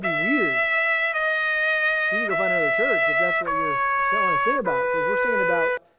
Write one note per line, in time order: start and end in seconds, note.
0.03 1.13 E5
1.13 2.29 D#5
2.29 3.45 E5
3.46 4.61 C#5
4.65 5.77 B4